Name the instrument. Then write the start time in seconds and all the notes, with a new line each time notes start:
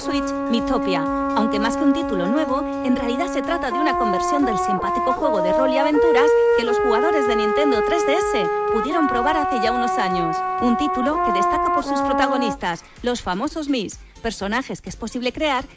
trombone
0.00 C#4
3.70 F4
4.41 F#4
4.79 F4
5.20 D#4
5.93 A#4
6.66 G#4
8.89 F#4
11.12 F4
11.84 C#4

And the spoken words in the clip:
Switch, Mythopia, aunque más que un título nuevo, en realidad se trata de una conversión del simpático juego de rol y aventuras que los jugadores de Nintendo 3DS pudieron probar hace ya unos años. Un título que destaca por sus protagonistas, los famosos Mis, personajes que es posible crear